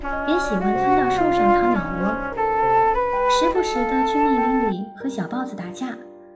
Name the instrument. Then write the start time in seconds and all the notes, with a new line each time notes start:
flute
0.02 C#4
0.60 F#4
1.17 F4
1.75 C#4
2.36 A4
2.94 B4
3.53 A4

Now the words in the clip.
也喜欢窜到树上掏鸟窝，时不时的去密林里和小豹子打架，